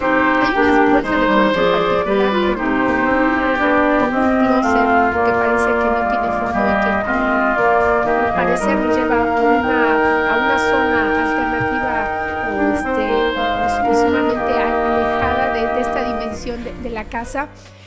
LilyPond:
<<
  \new Staff \with { instrumentName = "flute" } { \time 4/4 \tempo 4 = 117 c''4 g'4 c''4 d''4~ | d''4 c''2 d''4 | dis''4 f''4 d''2~ | d''8. dis''2 d''4 dis''16~ |
dis''4.~ dis''16 f''4 g''4~ g''16~ | g''1~ | g''2 f''4. dis''8~ | dis''1 | }
  \new Staff \with { instrumentName = "oboe" } { \time 4/4 g'2 c''2 | b'4 g'2.~ | g'4 f'2.~ | f'8. g'4 f'2 g'16~ |
g'16 gis'8 ais'2.~ ais'16~ | ais'1~ | ais'4 c''2 ais'4 | g'1 | }
  \new Staff \with { instrumentName = "clarinet" } { \time 4/4 dis'4 d'4 dis'4 gis'4 | g'8 f'8 dis'2 d'4 | c'2 ais2~ | ais4.~ ais16 c'4 ais4~ ais16~ |
ais8. dis'4. d'8 dis'4~ dis'16~ | dis'1~ | dis'2. d'4 | ais1 | }
  \new Staff \with { instrumentName = "bassoon" } { \time 4/4 c'4 ais4 gis8 g8 f4 | g4 c4 c'4 b4 | c'4 a4 ais4.~ ais16 gis16~ | gis8. g4 gis4 ais4 dis16~ |
dis16 f8 g8 dis8 ais4 dis4~ dis16~ | dis2. dis'4~ | dis'8 d'8 c'8 ais8 gis4 ais4 | dis1 | }
>>